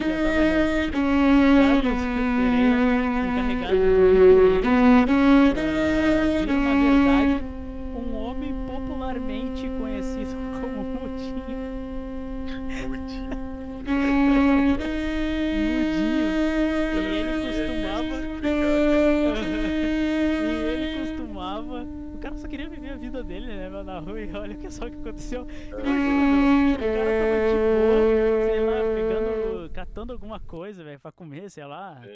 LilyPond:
\new Staff \with { instrumentName = "viola" } { \time 4/4 \tempo 4 = 65 dis'4 cis'4 b2 | fis4 b8 cis'8 dis'4 cis'4 | c'1~ | c'2. cis'4 |
dis'1 | d'4 dis'2 d'4~ | d'1 | cis'4 a2. | }